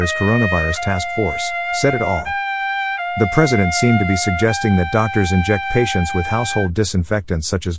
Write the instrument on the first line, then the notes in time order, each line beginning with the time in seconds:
trumpet
0.00 D#5
0.75 F5
2.25 G5
2.98 F5
4.47 G5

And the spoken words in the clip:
his coronavirus task force, said it all. The president seemed to be suggesting that doctors inject patients with household disinfectants such as